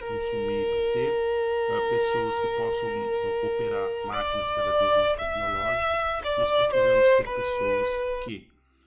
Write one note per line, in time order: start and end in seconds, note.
0.00 4.12 A#4
4.12 5.16 D5
5.18 6.22 E5
6.24 6.71 D5
6.71 7.23 C5
7.25 8.29 B4